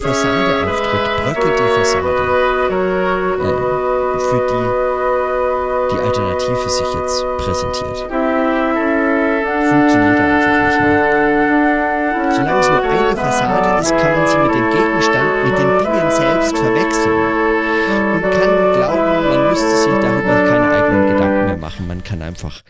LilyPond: <<
  \new Staff \with { instrumentName = "flute" } { \time 4/4 \tempo 4 = 89 e''2. dis''4 | cis''4 dis''2.~ | dis''1 | e''2 fis''2~ |
fis''2.~ fis''8 e''8 | d''8 e''8 d''8 cis''4. d''8 e''8~ | e''8 cis''2~ cis''8 d''4 | e''8 d''8 cis''4 d''4 b'4 | }
  \new Staff \with { instrumentName = "oboe" } { \time 4/4 cis''4 b'4 cis''4 b'4 | ais'4 b'2.~ | b'1 | g'4 a'2.~ |
a'2~ a'8 d''8 cis''8 b'8 | a'8 gis'4 a'2 b'8~ | b'8 a'2.~ a'8 | b'4 a'2~ a'8 g'8 | }
  \new Staff \with { instrumentName = "clarinet" } { \time 4/4 gis'2 fis'2~ | fis'1~ | fis'1 | e'2 d'2~ |
d'2 e'8 fis'4 b8~ | b8 e'2 fis'4 e'8~ | e'2. fis'4 | e'2 d'2 | }
  \new Staff \with { instrumentName = "bassoon" } { \time 4/4 cis'4 gis4 ais4 b4 | fis4 b2.~ | b1 | c'4 cis'4 d'2 |
d4 d'4 cis'8 b8 a8 gis8 | fis8 e4 a4 gis8 fis8 gis8~ | gis8 a2 g8 fis4 | gis4 a8 g8 fis8 d8 g4 | }
>>